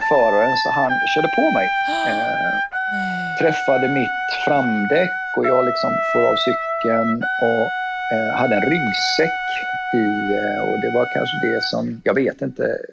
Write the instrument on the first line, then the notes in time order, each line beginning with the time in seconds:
trumpet
0.00 A5
0.88 G5
2.71 F#5
5.43 E5
7.20 F#5